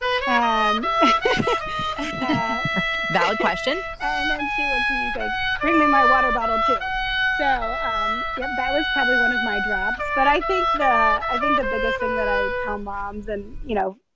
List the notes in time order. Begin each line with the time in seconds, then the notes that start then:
0.01 B4
0.20 C#5
0.41 D#5
0.81 E5
1.21 F#5
1.41 E5
1.59 D#5
1.96 E5
3.99 F#5
4.38 G#5
5.19 F#5
5.60 D5
6.40 E5
6.79 F#5
7.61 E5
8.41 F#5
9.98 D5
10.40 E5
10.79 D5
11.20 E5
11.40 D5
11.61 C5
11.99 B4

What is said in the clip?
Um, uh, Valid question. And then she looks at me and goes, bring me my water bottle too. So, um, yep, that was probably one of my drops. But I think the I think the biggest thing that I tell moms and you know